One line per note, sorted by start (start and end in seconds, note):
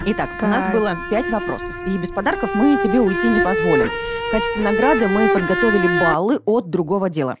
0.00 2.28 F4
2.31 3.07 G4
3.07 3.45 F4
3.45 3.84 A4
3.87 4.62 A#4
4.62 4.99 A4
4.99 5.37 G4
5.39 6.14 F4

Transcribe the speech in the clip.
Итак, у нас было 5 вопросов. И без подарков мы тебе уйти не позволим. В качестве награды мы подготовили баллы от другого дела.